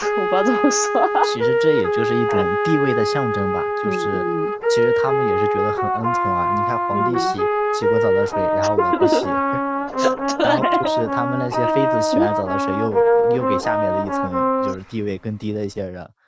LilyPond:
\new Staff \with { instrumentName = "trombone" } { \time 4/4 \tempo 4 = 130 gis'2. ais'4 | gis'1~ | gis'2 ais'4 gis'4~ | gis'8 fis'8 f'2~ f'8 fis'8 |
gis'4 ais'4 dis'4 f'8 dis'8 | cis'4. c'8 cis'8 dis'8 f'8 dis'8 | cis'4 dis'2 cis'4 | ais4 c'8 dis'4 cis'8 c'4 | }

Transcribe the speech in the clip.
我不知道怎么说。其实这也就是一种地位的象征吧，就嗯是嗯其实他们也是觉得很恩宠啊。你看皇帝嗯洗洗过澡的水，然后我再洗，然后就是他们那些妃子洗完澡的水又又给下面的一层就是地位更低的一些人，